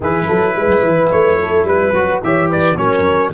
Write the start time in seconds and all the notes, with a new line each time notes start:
0.00 E3 E4 G#4 B4
0.27 F#3 A4
0.55 G#3 B4
0.82 E3
1.10 A3 C#5
1.40 A4
1.64 G3 B4
1.93 F#3 F#4
2.23 E3 G4 C#5 E5
2.49 B4 D5
2.76 F#3 C#4 A#4 C#5